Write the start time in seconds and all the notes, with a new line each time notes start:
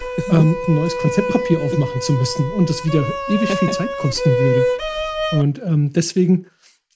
0.00 B4
2.87 C#5
4.16 B4
4.78 D#5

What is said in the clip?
ähm, ein neues Konzeptpapier aufmachen zu müssen und das wieder ewig viel Zeit kosten würde. Und ähm, deswegen